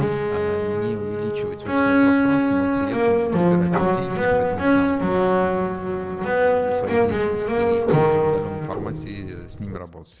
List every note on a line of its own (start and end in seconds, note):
0.00 1.66 G#3
1.66 2.91 C#4
2.92 3.33 A#3
3.33 3.74 F3
3.78 4.16 F#3
4.16 4.58 B3
4.59 5.00 C#4
5.00 6.24 F#3
6.24 6.87 B3
6.88 7.09 A#3
7.10 7.48 G#3
7.48 7.89 A#3
7.91 8.75 D#3